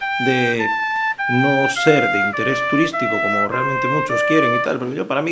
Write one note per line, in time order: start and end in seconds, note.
0.00 0.58 G5
0.58 1.17 A5
1.17 1.75 G5
1.75 2.32 F5
2.32 2.91 D5
2.92 3.50 E5
3.51 4.08 C5
4.08 4.65 D5